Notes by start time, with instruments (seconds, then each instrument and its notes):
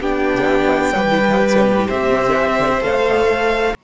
0.00 cello B3, viola D4, violin G4 G5
0.93 cello G3, viola G4, violin B4
1.87 cello C4, violin C5 E5
2.80 cello A3, viola A4, violin F5